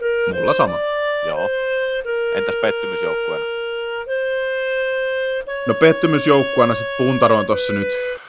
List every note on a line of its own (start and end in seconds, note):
0.00 0.32 A#4
0.32 0.66 C5
0.66 1.34 D5
1.34 2.02 C5
2.04 4.06 A#4
4.06 5.42 C5
5.46 7.50 C#5
7.50 8.17 B4